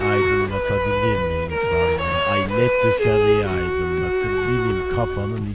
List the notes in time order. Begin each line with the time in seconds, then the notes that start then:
0.00 F#4
0.49 B4
1.49 A#4
1.97 C#5
2.49 B4
2.98 G#4
3.45 F#4